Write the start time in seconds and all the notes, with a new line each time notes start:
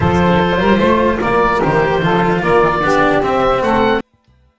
0.00 F3 F4 A4 C5
0.58 G3 A#4
0.77 A3 C5
1.20 A#3 A#4 D5
1.61 D#3 G4 C5
2.02 F3 F4 A4
2.40 A#3 A#4 D5
2.81 B3 D4 G4
3.22 C4 E5
3.62 A3 A4 F#5